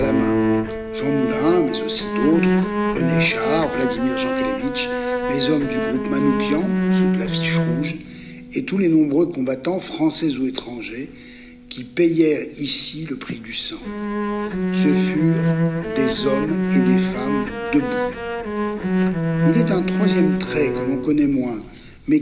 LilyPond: \new Staff \with { instrumentName = "cello" } { \time 4/4 \tempo 4 = 91 a,4 a2 gis8 fis8 | gis8 e8 a8 b8 c'4 b4~ | b8 a8 gis4 fis4 e4 | b1~ |
b1~ | b4 gis4 fis4 e4 | a8 gis8 fis4 gis8 ais8 b8 ais8 | gis8 fis8 e4 fis4 b,4 | }